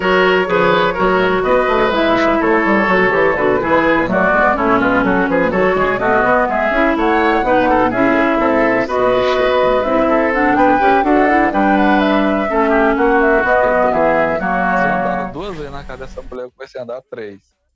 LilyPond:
<<
  \new Staff \with { instrumentName = "flute" } { \time 4/4 \tempo 4 = 125 cis''2. dis''4 | e''4 cis''2 b'4~ | b'8 d''4 cis''8 b'8 a'8 b'8 cis''8~ | cis''8 dis''4 e''4 fis''4.~ |
fis''8 e''2 dis''4.~ | dis''8 e''4 fis''8 g''4 fis''4 | g''8 fis''8 e''2 fis''8 e''8 | dis''4 e''4 cis''2 | }
  \new Staff \with { instrumentName = "oboe" } { \time 4/4 ais'4 b'4 ais'4 b'4~ | b'4 a'2~ a'8 gis'8~ | gis'8 fis'4 e'8 f'8 fis'8 gis'8 a'8 | gis'8 fis'4 gis'4 cis''4 b'8 |
a'8 gis'4 a'4 b'4.~ | b'4 a'4 b'4 a'4 | b'2 a'8 g'8 fis'4~ | fis'4 gis'4 fis'2 | }
  \new Staff \with { instrumentName = "clarinet" } { \time 4/4 fis'4 gis'4 fis'2 | e'2 fis'8 g'8 fis'8 e'8~ | e'8 a8 b8 cis'2 fis'8~ | fis'8 b4. e'4. dis'8~ |
dis'8 e'2 fis'4.~ | fis'8 e'4 d'4 g'8 fis'8 e'8 | d'2 cis'2 | b2 ais2 | }
  \new Staff \with { instrumentName = "bassoon" } { \time 4/4 fis4 f4 fis4 b8 a8 | gis4 a8 g8 fis8 e8 d8 e8~ | e8 fis8 gis8 a8 gis8 fis8 f8 fis8 | gis8 a8 b8 gis8 cis'8 a4 b8~ |
b8 cis'4 c'4 b4.~ | b8 c'4. b8 cis'8 d'4 | g2 a4 ais4 | b4 e4 fis2 | }
>>